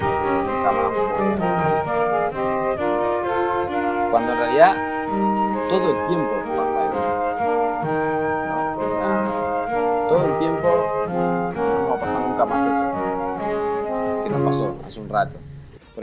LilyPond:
<<
  \new Staff \with { instrumentName = "flute" } { \time 4/4 \tempo 4 = 130 dis''2. g''4 | f''4 dis''4 d''4 c''4 | f''4 g''2 ais''4 | gis''2 g''4 f''4~ |
f''4 g''2 dis''4 | f''2 dis''2 | f''4 fis''2 f''4 | dis''8 f''16 fis''16 dis''8 cis''8 dis''4 cis''4 | }
  \new Staff \with { instrumentName = "saxophone" } { \time 4/4 ais'4 c''4. d''8 dis''4 | d''4 c''4 ais'4 a'4 | ais'1 | c''2 g'4 c''4 |
ais'2. c''4~ | c''4 ais'2 c''4 | gis'4 ais'4 gis'2 | ais'4 gis'2. | }
  \new Staff \with { instrumentName = "saxophone" } { \time 4/4 g'2 gis'4 ais'4~ | ais'8 gis'8 g'4 f'2~ | f'4 dis'2.~ | dis'1 |
d'4 dis'2.~ | dis'4 d'4 g'4 gis'4 | c'4 cis'4 dis'4 cis'4~ | cis'2 c'4 f'4 | }
  \new Staff \with { instrumentName = "double bass" } { \time 4/4 dis'8 cis'8 c'8 ais8 gis8 g8 f8 dis8 | ais4 c'4 d'8 dis'8 f'4 | d'4 dis'2 g4 | gis2 ais4 gis4 |
ais4 dis2 gis8 g8 | gis4 ais4 dis4 gis4 | f4 ais4 c'4 cis'4 | fis4 gis2 cis4 | }
>>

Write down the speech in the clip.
morir, nunca más voy a vivir. ¿no? Cuando en realidad todo el tiempo pasa eso. ¿No? O sea, todo el tiempo no nos va a pasar nunca más eso. Que nos pasó hace un rato. Por